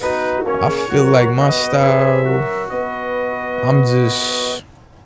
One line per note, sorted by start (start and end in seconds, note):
0.00 0.42 B3
0.00 0.45 D#4
0.00 0.64 F#4
0.00 0.46 B4
0.43 0.88 A#3
0.43 0.88 C#4
0.43 1.36 C#5
0.64 0.87 G#4
0.88 1.35 F#3
0.88 1.79 F#4
0.88 1.36 A#4
1.35 1.81 B3
1.35 2.25 B4
1.35 1.80 D#5
1.80 2.24 C#4
1.80 2.24 G#4
1.80 2.69 E5
2.24 2.69 F#3
2.24 4.59 F#4
2.24 2.71 A#4
2.69 4.59 B3
2.69 4.59 B4
2.69 4.59 D#5